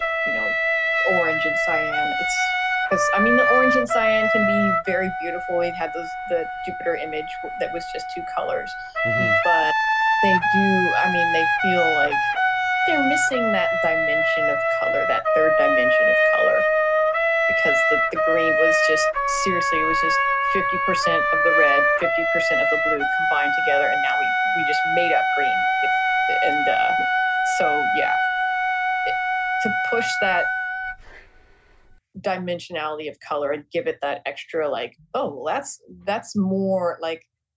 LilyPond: \new Staff \with { instrumentName = "trumpet" } { \time 4/4 \tempo 4 = 62 e''2 fis''4 d''4 | e''4 fis''2.~ | fis''4~ fis''16 e''8 a''4 gis''4~ gis''16 | fis''8 gis''16 fis''4 e''2 dis''16~ |
dis''4.~ dis''16 e''4 dis''4 cis''16~ | cis''4.~ cis''16 d''4 e''4 fis''16~ | fis''1~ | fis''1 | }